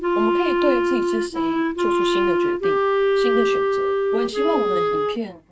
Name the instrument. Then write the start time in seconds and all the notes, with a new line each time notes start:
clarinet
0.00 F4
1.32 E4
1.75 F4
2.59 G4
4.32 G#4